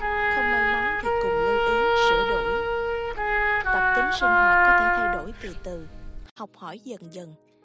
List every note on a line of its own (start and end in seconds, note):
0.00 1.03 G#4
1.03 3.14 A#4
3.16 3.64 G#4
3.64 4.17 F#4
4.20 5.25 F4